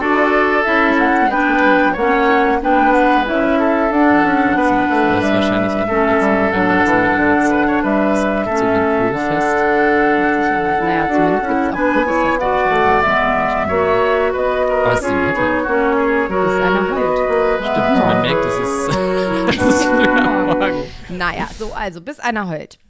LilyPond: <<
  \new Staff \with { instrumentName = "flute" } { \time 4/4 \tempo 4 = 92 d''4 e''8 fis''8 g''4 fis''4 | g''8 fis''8 e''4 fis''2 | e''2 fis''2 | e''2 fis''2~ |
fis''2 gis''4 fis''4 | e''2 dis''4 cis''4~ | cis''2 dis''4 e''8 dis''8 | cis''2 b'2 | }
  \new Staff \with { instrumentName = "oboe" } { \time 4/4 a'2 b'4 cis''4 | b'4. a'4. b'4~ | b'4 a'2~ a'8 b'16 cis''16 | b'4 a'2.~ |
a'2 b'8 cis''8 d''4~ | d''4 cis''4 b'8 ais'8 gis'4 | fis'8 gis'8 ais'4 b'2~ | b'4 ais'4 fis'2 | }
  \new Staff \with { instrumentName = "clarinet" } { \time 4/4 fis'4 e'4 d'4 cis'4 | d'4 e'4 d'2~ | d'4 cis'4 d'2~ | d'4 cis'4 d'2~ |
d'8 e'8 fis'8 e'8 d'8 e'8 fis'4 | b4 fis'2 f'8 dis'8 | cis'4 fis'2 b4 | gis'4 fis'8 e'8 d'2 | }
  \new Staff \with { instrumentName = "bassoon" } { \time 4/4 d'4 cis'4 b4 ais4 | b4 cis'4 d'8 cis'8 b8 a8 | g4 a8 g8 fis8 e8 d4 | g4 a4 d2~ |
d4 d'8 cis'8 b4. a8 | gis4 ais4 b4 cis'8 b8 | ais4 fis4 b8 ais8 gis8 fis8 | e8 cis8 fis4 b,2 | }
>>